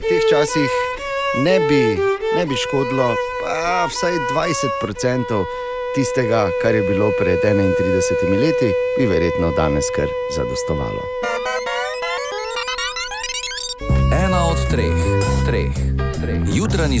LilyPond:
\new Staff \with { instrumentName = "violin" } { \time 4/4 \tempo 4 = 122 a'4 b'4 cis''4 a'4 | g'8 a'8 b'2~ b'8 ais'8 | b'4 cis''4 b'2~ | b'1~ |
b'1~ | b'1~ | b'1 | cis''2 b'2 | }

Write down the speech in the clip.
teh časih ne bi, ne bi škodilo, pa vsaj 20% tistega, kar je bilo pred 31 leti, bi verjetno danes kar zadostovalo. Ena od treh, treh, treh. Jutranji